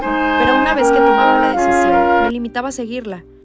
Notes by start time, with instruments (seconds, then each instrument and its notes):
0.00 bassoon G#3, clarinet D#4, oboe C5, flute G#5
0.77 bassoon A#3, clarinet C#4, oboe A#4, flute G5
1.17 bassoon C4, clarinet D#4
1.52 bassoon C#4, clarinet F4, oboe G#4, flute F5
1.92 oboe A#4